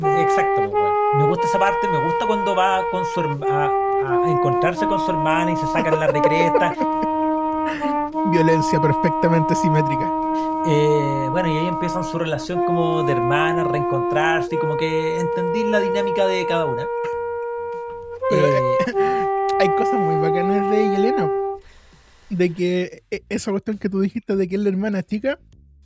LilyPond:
\new Staff \with { instrumentName = "saxophone" } { \time 4/4 \tempo 4 = 89 g'4 gis'4 ais'2~ | ais'4 g'4 f'4 dis'4~ | dis'4 d'4 dis'4. d'8 | dis'1~ |
dis'2~ dis'8 f'4.~ | f'4. ais'2~ ais'8~ | ais'2. c''4 | g'1 | }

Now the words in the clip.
¿no? Exacto, pues, weón. Me gusta esa parte, me gusta cuando va con su a, a- a encontrarse con su hermana y se sacan la recresta. Violencia perfectamente simétrica. Eh, bueno, y ahí empiezan su relación como de hermanas, reencontrarse y como que entendí la dinámica de cada una. Pero, Eh, Hay cosas muy bacanas de Yelena. de que e- esa cuestión que tú dijiste de que es la hermana chica,